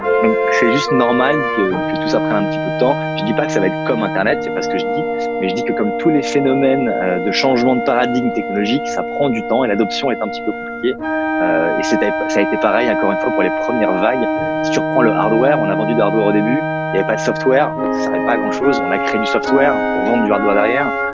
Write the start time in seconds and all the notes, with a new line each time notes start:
0.00 A3 F4 C5 F5
0.84 A#3 A#4 D5
1.70 D#3 D#4 G5
4.23 A#3 D4 F5
10.98 D#4 G5
14.38 D#3
17.75 C4 G#4 D#5
18.59 C#4 F5
19.44 C4 D#4 F#5
20.30 C#4 F5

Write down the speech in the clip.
Donc, c'est juste normal que, que, tout ça prenne un petit peu de temps. Je dis pas que ça va être comme Internet, c'est pas ce que je dis, mais je dis que comme tous les phénomènes euh, de changement de paradigme technologique, ça prend du temps et l'adoption est un petit peu compliquée. Euh, et ça a été pareil, encore une fois, pour les premières vagues. Si tu reprends le hardware, on a vendu du hardware au début, il n'y avait pas de software, ça servait pas à grand chose. On a créé du software pour vendre du hardware derrière.